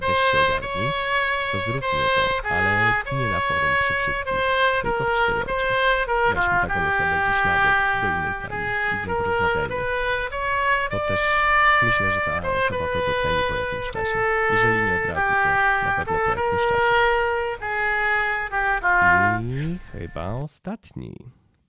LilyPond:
\new Staff \with { instrumentName = "oboe" } { \time 4/4 \tempo 4 = 99 c''4 cis''2 c''4 | gis'4 cis''2 c''4 | ais'4 c''4 ais'8 f'8 g'4~ | g'2 gis'4 ais'4 |
b'4 cis''4 d''2~ | d''8 c''8 b'2 a'4~ | a'4 g'4. a'8 ais'4~ | ais'4 gis'4. g'8 f'4 | }